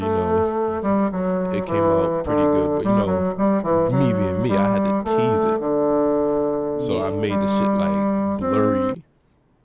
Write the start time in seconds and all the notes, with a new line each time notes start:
0.00 A3
0.82 G3
1.12 F#3
1.66 E3
2.25 D3
2.84 G3
3.05 F#3
3.38 G3
3.62 E3
3.91 F#3
4.48 G3
5.03 A3
5.59 D3
7.28 G3
8.40 C4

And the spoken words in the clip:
You know, it came out pretty good. But you know, me being me, I had to tease it. So Yeah. I made the shit like blurry